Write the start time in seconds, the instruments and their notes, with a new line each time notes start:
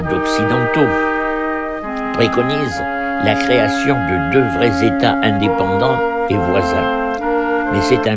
0.00 bassoon D#3, clarinet D#4, oboe G4, flute D#5
1.81 bassoon G#3, clarinet C4, oboe G#4
2.69 bassoon C#3, clarinet C#4, flute F5
4.50 bassoon C#4
5.42 bassoon A#3, oboe A#4
6.30 bassoon A3, clarinet C4, oboe C5
7.17 bassoon A#3, clarinet D4, oboe A#4
7.65 bassoon A3, oboe C5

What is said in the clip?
d'Occidentaux préconisent la création de deux vrais États indépendants et voisins. Mais c'est un